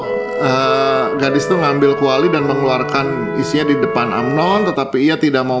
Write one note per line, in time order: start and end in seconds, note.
0.00 0.59 G#3
0.00 0.59 B3
0.00 0.60 B4
0.00 0.59 E5
0.59 1.20 A3
0.59 2.37 E4
0.59 1.22 A4
0.59 1.18 C#5
1.21 1.79 G#3
1.21 1.79 B4
1.21 1.78 D5
1.78 2.38 A3
1.78 2.98 A4
1.78 2.37 C#5
2.37 2.99 D3
2.37 2.99 F#4
2.37 3.56 B4
2.98 3.58 E3
2.98 4.16 E4
2.98 3.58 G#4
3.58 4.17 A3
3.58 4.76 A4
3.58 4.17 C#5
4.16 4.47 G#3
4.16 4.75 F#4
4.16 4.76 D#5
4.48 4.76 F#3